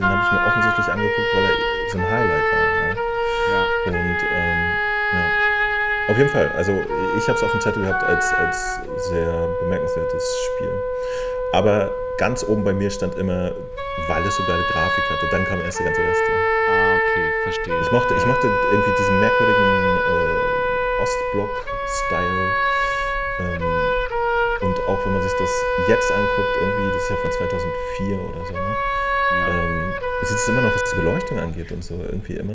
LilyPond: \new Staff \with { instrumentName = "oboe" } { \time 4/4 \tempo 4 = 61 f'4 ais'4 a'4 ais'4 | gis'2. ais'4 | fis'4 b'2.~ | b'2 cis''2 |
a'2 b'2~ | b'2 cis''2 | b'8 ais'8 b'2.~ | b'4 cis''4. b'4. | }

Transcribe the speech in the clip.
den habe ich mir offensichtlich angeguckt, weil er so ein Highlight war. Ja. ja. Und ähm, ja, auf jeden Fall. Also ich habe es auf dem Zettel gehabt als, als sehr bemerkenswertes Spiel. Aber ganz oben bei mir stand immer, weil es so geile Grafik hatte. Dann kam erst der ganze Rest. Ah, okay, verstehe. Ich mochte, ja. ich mochte irgendwie diesen merkwürdigen äh, Ostblock-Style. Ähm, und auch wenn man sich das jetzt anguckt, irgendwie, das ist ja von 2004 oder so, ne? Ja. Ähm, sieht es immer noch, was die Beleuchtung angeht und so, irgendwie immer